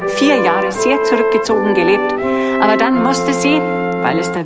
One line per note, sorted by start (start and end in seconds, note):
0.00 0.74 G3
0.00 0.36 G4
0.00 0.75 B4
0.00 0.73 D5
0.36 0.72 F4
0.74 1.48 A3
0.74 1.48 E4
0.74 1.46 A4
0.74 1.47 C5
1.46 2.22 B3
1.46 2.20 D4
1.46 2.92 G4
1.46 2.17 D5
2.17 4.37 C4
2.17 2.93 C4
2.17 2.90 E5
2.93 4.37 F3
2.93 4.37 A4
2.93 4.37 F5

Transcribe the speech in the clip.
vier Jahre sehr zurückgezogen gelebt, aber dann musste sie, weil es der